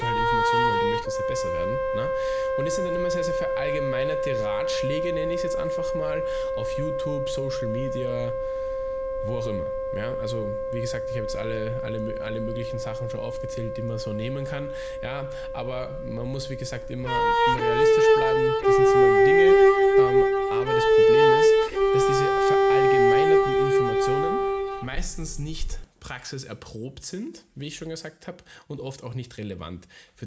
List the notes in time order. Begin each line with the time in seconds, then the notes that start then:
0.00 A#4
1.04 C5
17.06 A#4
17.59 A4
18.62 G4
20.64 A4
21.73 G4